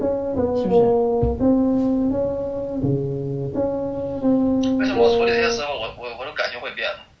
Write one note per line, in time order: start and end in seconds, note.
0.00 0.35 C#4
0.35 0.68 B3
0.68 1.38 A#3
1.40 2.10 C4
2.10 2.81 C#4
2.82 3.53 C#3
3.54 4.21 C#4
4.21 4.92 C4
4.95 5.61 A#3